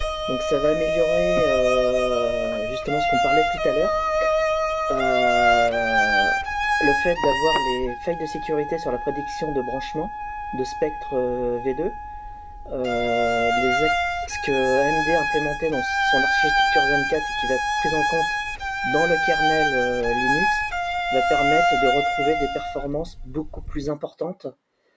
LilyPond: \new Staff \with { instrumentName = "violin" } { \time 4/4 \tempo 4 = 84 dis''1 | f''4 dis''2 f''4 | g''4 gis''4 ais''4 gis''4~ | gis''1~ |
gis''2 f''2 | gis''2 g''2 | gis''2 g''2 | gis''4 f''2. | }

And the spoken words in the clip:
donc ça va améliorer euh, justement ce qu'on parlait tout à l'heure. Le fait d'avoir les failles de sécurité sur la prédiction de branchement de spectre euh, V2. Euh, les ce que AMD a implémenté dans son architecture Zen 4 et qui va être pris en compte dans le kernel Linux va permettre de retrouver des performances beaucoup plus importantes